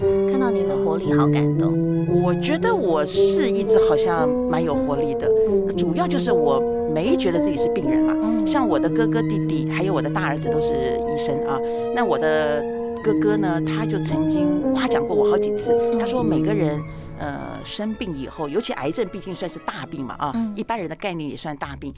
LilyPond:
\new Staff \with { instrumentName = "tuba" } { \time 4/4 \tempo 4 = 115 g2 d4 e4 | f4 fis4 g4 a4 | b4 c'8 ais8 a8 g8 f4 | ais4. c'8 d'8 ais8 dis'4~ |
dis'4 dis2. | ais1~ | ais4 dis2 dis'8 d'8 | c'8 ais8 gis4 ais4 dis4 | }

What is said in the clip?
看到您的活力，好感动。我觉得我是一直好像蛮有活力的，嗯。主要就是我没觉得自己是病人嘛。嗯。像我的哥哥弟弟还有我的大儿子都是医生啊，那我的哥哥呢，他就曾经夸奖过我好几次，嗯。他说每个人呃生病以后，尤其癌症毕竟算是大病嘛啊嗯，一般人的概念也算大病。